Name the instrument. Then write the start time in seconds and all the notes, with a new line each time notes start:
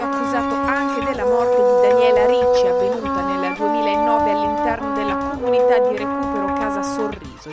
trombone
0.00 C#4
1.17 B3
2.98 C#4
3.57 D4
4.79 C#4
5.38 B3
5.97 C#4